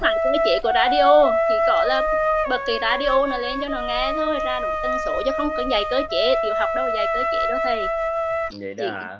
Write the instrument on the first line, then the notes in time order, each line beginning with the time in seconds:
flute
0.00 E5
0.63 F#5
1.23 E5
1.84 D#5
2.44 C#5
3.66 D#5
6.08 E5